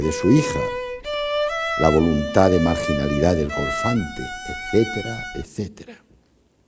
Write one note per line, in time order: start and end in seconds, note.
0.01 1.01 B4
1.04 1.49 D5
1.49 1.98 E5
1.98 3.47 D5
3.49 3.95 E5
3.95 5.44 F#5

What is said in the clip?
de su hija, la voluntad de marginalidad del golfante, etcétera, etcétera.